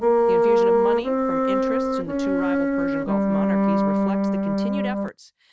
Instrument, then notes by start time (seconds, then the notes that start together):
bassoon
0.00 A#3
1.03 C4
2.06 C#4
3.06 G3